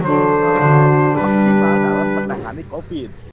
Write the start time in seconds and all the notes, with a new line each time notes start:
0.00 F#3 D4 C5
0.06 A4
0.59 D3 F#4
1.16 G3 G4 B4